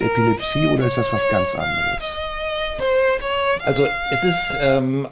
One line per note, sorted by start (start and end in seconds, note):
0.00 0.39 A#4
0.39 0.79 D#5
0.80 1.59 C#5
1.59 1.99 F5
2.00 2.79 D#5
2.79 3.19 C5
3.20 3.59 C#5
3.59 4.79 F5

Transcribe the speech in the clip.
Epilepsie oder ist das was ganz anderes? Also es ist ähm,